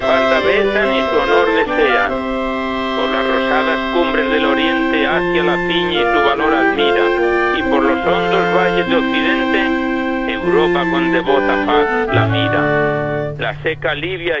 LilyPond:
<<
  \new Staff \with { instrumentName = "clarinet" } { \time 4/4 \tempo 4 = 144 e''4 d''4 e''4 f''8 a''8 | g''8 f''8 e''2.~ | e''2~ e''16 g''4.~ g''16~ | g''16 a''2 f''4 g''8.~ |
g''16 f''8 g''2 f''4~ f''16~ | f''4~ f''16 g''2~ g''8.~ | g''4 a''2 g''4 | fis''4 e''8 d''2~ d''8 | }
  \new Staff \with { instrumentName = "oboe" } { \time 4/4 c''4. b'8 c''2 | d''4 c''2.~ | c''1~ | c''2~ c''16 d''4 g'8.~ |
g'16 c''4 d''4 c''4.~ c''16~ | c''1~ | c''2. b'4 | a'4 g'8 fis'2~ fis'8 | }
  \new Staff \with { instrumentName = "viola" } { \time 4/4 g'2. f'8 e'8 | d'8 g'2.~ g'8~ | g'2~ g'16 e'4.~ e'16~ | e'16 f'2. e'8.~ |
e'16 f'2 e'4 a'8.~ | a'4~ a'16 e'2~ e'8.~ | e'4 f'4 e'4 d'4~ | d'8 b8 cis'4 a2 | }
  \new Staff \with { instrumentName = "tuba" } { \time 4/4 c'4 g4 c'8 b8 a4 | b4 c'2.~ | c'1~ | c'16 f2 ais8 a8 ais8 g16~ |
g16 a4 ais4 c'4 f8.~ | f4~ f16 c'2~ c'8.~ | c'4 f2 g4 | a4 a,4 d2 | }
>>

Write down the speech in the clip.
falda besan y su honor desean. Por las rosadas cumbres del oriente Asia la ciñe y su valor admira, y por los hondos valles de occidente Europa con devota faz la mira. La seca Libia